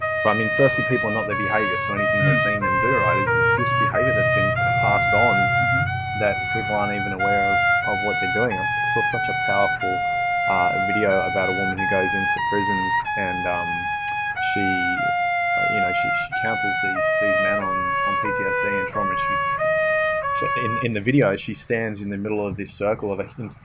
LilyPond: \new Staff \with { instrumentName = "trumpet" } { \time 4/4 \tempo 4 = 92 dis''2 cis''4 dis''4 | c''4 ais'8 cis''8 dis''4 f''4~ | f''4 fis''2 f''4 | fis''4 gis''4 fis''4 f''4~ |
f''4 fis''4 gis''4 ais''4 | gis''2 fis''4 f''4~ | f''4 fis''4 dis''4 cis''4 | b'4 cis''4 dis''4 cis''4 | }